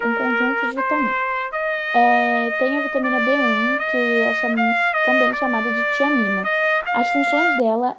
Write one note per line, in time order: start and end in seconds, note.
0.00 0.75 A#4
0.76 1.52 C5
1.52 3.03 D#5
3.03 3.79 D5
3.79 4.55 D#5
4.56 4.93 F5
4.93 5.31 D#5
5.32 6.43 D5
6.43 6.81 D#5
6.86 7.60 F5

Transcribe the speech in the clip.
um conjunto de vitaminas. É, tem a vitamina B1, que é cham também chamada de tiamina. As funções dela